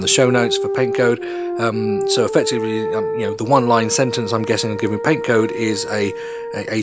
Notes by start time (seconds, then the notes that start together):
0.00 G4
1.17 F4
1.71 G4
2.25 A4
3.42 A#4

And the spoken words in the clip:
the show notes for PaintCode. Um, so effectively, um, you know, the one-line sentence I'm guessing I'm giving PaintCode is a, a, a